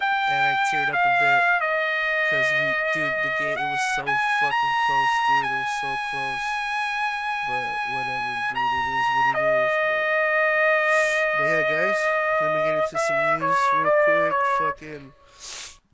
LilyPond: \new Staff \with { instrumentName = "trumpet" } { \time 4/4 \tempo 4 = 130 g''2 f''4. dis''8~ | dis''2.~ dis''8. fis''16~ | fis''8. gis''4 ais''2 gis''16~ | gis''1~ |
gis''2~ gis''8 ais''4.~ | ais''16 dis''2.~ dis''8.~ | dis''1 | e''4 cis''4 d''4 cis''4 | }